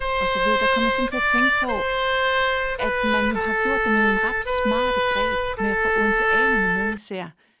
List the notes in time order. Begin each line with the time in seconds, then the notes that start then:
0.00 C5
1.11 D5
1.67 C5
2.78 B4
3.34 A4
4.45 B4
5.57 A4